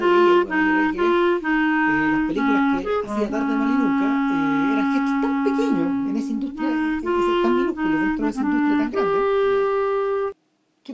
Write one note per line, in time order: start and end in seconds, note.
0.00 0.47 F4
0.47 0.94 D#4
0.94 1.40 F4
1.40 2.33 D#4
2.33 2.80 C#4
2.83 3.04 G#4
3.04 3.27 G#3
3.29 6.55 C#4
6.55 7.01 D#4
7.02 7.73 F4
7.73 8.18 D#4
8.18 8.29 D4
8.34 8.41 C4
8.41 8.88 D4
8.92 10.32 G4